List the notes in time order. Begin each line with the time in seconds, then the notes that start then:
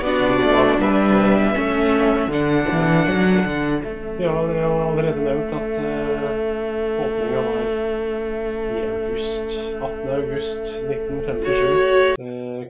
0.00 B3 D4 F#4 D5
0.43 A3
0.78 G3 B4 E5
1.54 A3 C#4 A4
2.27 D3 D4 F#5
2.71 E3
3.07 F#3
3.45 D3
3.82 A3 C#4 E5
11.42 F#4 C#5